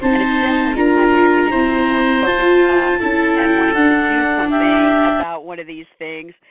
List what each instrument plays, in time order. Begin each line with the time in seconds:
0.00 tuba C4, viola D#4, oboe C5, clarinet A5
0.74 tuba D4, viola F4, oboe A#4, clarinet A#5
1.50 viola C4, tuba E4, oboe C5
2.25 viola F4, tuba F4, clarinet A5
2.99 tuba C#4, viola E4, oboe A4
3.36 clarinet G5
3.74 tuba D4, viola D4, clarinet F#5
4.49 oboe G4, clarinet E5